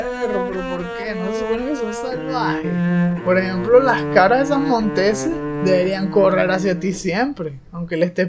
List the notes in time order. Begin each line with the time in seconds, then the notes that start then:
0.00 B3
0.55 C4
0.80 A#3
1.06 A3
1.58 A#3
2.14 D#3
2.63 F3
3.19 A#2
3.71 D3
4.26 D#3
4.80 D3
5.06 C3
5.29 D3
5.86 D#3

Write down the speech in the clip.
pero ¿por qué? No se supone que son salvajes. Por ejemplo, las caras de esas monteses deberían correr hacia ti siempre, aunque le estés